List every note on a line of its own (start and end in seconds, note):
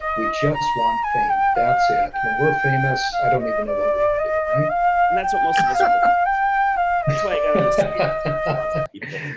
0.00 0.52 D#5
0.52 1.03 A#5
1.03 1.29 G#5
1.29 1.55 G5
1.55 2.07 F5
2.12 3.12 G5
3.12 3.38 F5
3.39 3.65 D#5
3.66 4.18 D5
4.18 4.69 D#5
4.69 5.21 F5
5.22 5.74 G5
5.74 6.25 F5
6.25 6.76 G5
6.76 7.02 F5
7.02 7.29 D#5
7.29 7.81 D5
7.83 8.86 D#5